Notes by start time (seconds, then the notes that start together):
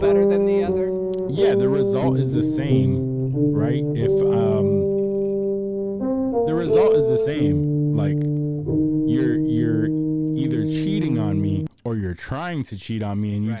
0.00 G3
0.66 F#3
1.35 G3
2.02 C3
2.32 D#3
2.69 C3
3.33 D3
4.01 G3
6.00 C4
6.32 A#3
6.68 A3
7.33 D3
8.68 D#3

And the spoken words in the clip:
better than the other? Yeah, the result is the same, right? If um, the result is the same. Like, you're you're either cheating on me or you're trying to cheat on me, and you Right.